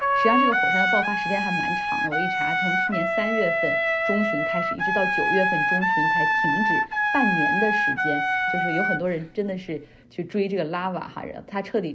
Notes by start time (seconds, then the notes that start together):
0.00 C#5
0.51 F#5
1.03 G#5
2.11 F#5
2.91 E5
4.78 G#5
5.80 A5
6.90 G#5
7.96 F#5